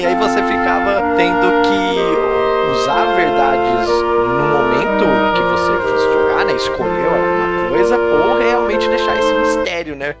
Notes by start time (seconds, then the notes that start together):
0.00 C4 F4 A4 F5
0.95 A#3 D4 A#4
1.93 G4 C5 D#5
2.89 A3 F4 F5
3.85 A#3 A#4 D5
4.36 A3
4.83 G3 D#4 D#5
5.31 F3 F4 D5
5.78 D#3 G4 C5
6.78 F3 F4 A4
7.72 A#3 A#4 D5
8.70 A3 C5
9.17 D#4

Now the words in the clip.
E aí você ficava tendo que usar verdades no momento que você fosse jogar, né? Escolheu alguma coisa, ou realmente deixar esse mistério, né?